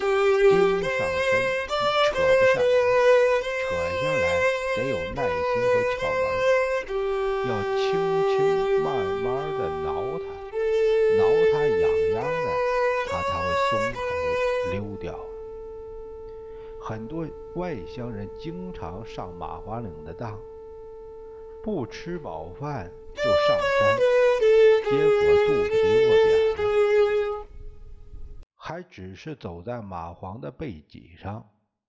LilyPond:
\new Staff \with { instrumentName = "violin" } { \time 4/4 \tempo 4 = 70 g'4 c''4 d''8 c''8 b'4 | c''2 b'4 c''4 | g'1~ | g'16 a'2 b'4 cis''8.~ |
cis''16 b'4 a'2~ a'8.~ | a'1~ | a'2. d''8 cis''8 | b'8 a'8 gis'4 a'4 gis'4 | }